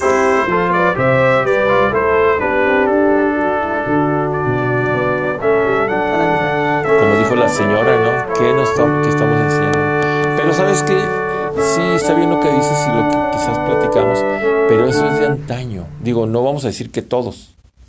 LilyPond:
<<
  \new Staff \with { instrumentName = "trumpet" } { \time 4/4 \tempo 4 = 125 c''4. d''8 e''4 d''4 | c''4 b'4 a'2~ | a'4 d''2~ d''16 e''8.~ | e''16 fis''2 e''4 d''8.~ |
d''4~ d''16 cis''4 d''4.~ d''16~ | d''1 | e''4 fis''2.~ | fis''4 e''2 fis''4 | }
  \new Staff \with { instrumentName = "horn" } { \time 4/4 g'4 a'8 b'8 c''4 b'4 | a'4 g'2 fis'8 e'8 | fis'2.~ fis'16 a'8.~ | a'2.~ a'8. gis'16~ |
gis'16 a'2.~ a'8.~ | a'1~ | a'1 | b'2 a'2 | }
  \new Staff \with { instrumentName = "trombone" } { \time 4/4 e'4 f'4 g'4. f'8 | e'4 d'2.~ | d'2.~ d'16 cis'8.~ | cis'16 d'2 cis'4 d'8 e'16~ |
e'16 fis'4 e'4 fis'4.~ fis'16~ | fis'1 | cis'4 d'2.~ | d'2 cis'4 a4 | }
  \new Staff \with { instrumentName = "tuba" } { \time 4/4 c'4 f4 c4 g4 | a4 b8 c'8 d'2 | d4~ d16 b,4 b4 a8 g16~ | g16 fis8 e8 d4 a4 b8.~ |
b16 a2 d4.~ d16~ | d2. fis4 | a4 d'4 d4 d'8 cis'8 | b8 a8 g4 a4 d4 | }
>>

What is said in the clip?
Pues es lo que eh, decimos nuevamente, ¿verdad? La cultura que tiene cada, cada lugar. Como dijo la señora, ¿no? ¿Qué, nos estamos, qué estamos enseñando? no? Pero es. sabes que sí está bien lo que dices y lo que quizás platicamos, pero eso es de antaño. Digo, no vamos a decir que todos,